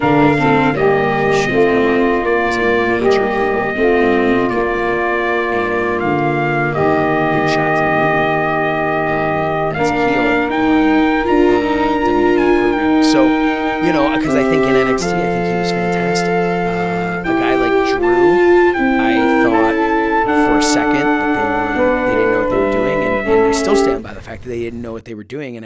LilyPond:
<<
  \new Staff \with { instrumentName = "trumpet" } { \time 4/4 \tempo 4 = 80 f''4 dis''2 d''4 | dis''2 d''2 | f''4 dis''2.~ | dis''4 f''4 g''4 ais''4~ |
ais''8 gis''8 g''2 e''4 | f''2. g''4 | a''4 g''4 a''4 fis''4~ | fis''2 e''2 | }
  \new Staff \with { instrumentName = "saxophone" } { \time 4/4 ais'8 a'8 g'4 f'2 | g'4 f'2.~ | f'4 g'2.~ | g'4 ais'2.~ |
ais'2. c''4~ | c''1~ | c''4. ais'8 a'2~ | a'4 b'2 a'8 g'8 | }
  \new Staff \with { instrumentName = "viola" } { \time 4/4 d'8 c'8 ais4 c'4 ais4~ | ais4 c'4 ais2~ | ais1~ | ais4 d'4 dis'4 f'8 dis'8 |
f'4 dis'2 g'4 | a'2. g'4 | f'4 e'2 d'4~ | d'2. cis'4 | }
  \new Staff \with { instrumentName = "tuba" } { \time 4/4 d4 g4 a4 ais4 | g4 a4 ais2 | d4 dis2.~ | dis4 ais4 dis'4 d'4~ |
d'4 dis'2 c'4 | f2. e'4 | f'4 c'4 cis'4 d'4~ | d'8 cis'8 b8 a8 g4 a4 | }
>>